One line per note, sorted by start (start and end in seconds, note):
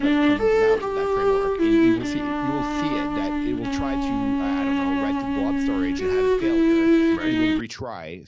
0.00 0.39 D4
0.39 0.79 A4
0.80 1.59 G4
1.59 1.99 E4
2.02 3.62 D4
3.62 5.99 C#4
5.99 6.39 F#4
6.40 7.19 E4
7.19 7.59 D#4